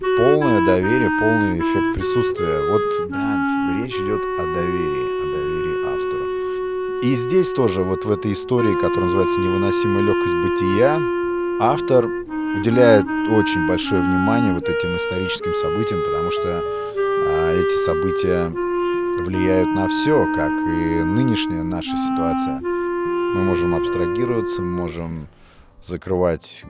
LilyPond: \new Staff \with { instrumentName = "clarinet" } { \time 4/4 \tempo 4 = 77 fis'8 e'8 dis'4 e'8 fis'8 gis'4 | cis'4 fis'2.~ | fis'2. f'4~ | f'2.~ f'8. dis'16~ |
dis'16 cis'8 dis'4 cis'4 ais'4 gis'16~ | gis'4.~ gis'16 g'2 f'16~ | f'8. dis'2.~ dis'16 | c'4 f'2. | }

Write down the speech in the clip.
полное доверие, полный эффект присутствия. Вот, да, речь идет о доверии, о доверии автору. И здесь тоже, вот в этой истории, которая называется «Невыносимая легкость бытия», автор уделяет очень большое внимание вот этим историческим событиям, потому что а, эти события влияют на все, как и нынешняя наша ситуация. Мы можем абстрагироваться, можем закрывать